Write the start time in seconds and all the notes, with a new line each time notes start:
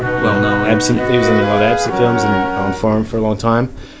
0.00 B2 D#4 F#4 B4
0.95 B3 F#4 B4 D#5
1.19 A#3
1.40 G#3 G#4 F5
1.87 F#3 C#4 A#4 F#5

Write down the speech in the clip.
Well know, known, Absinthe. yeah. He was in a lot of Absinthe films and on Forum for a long time.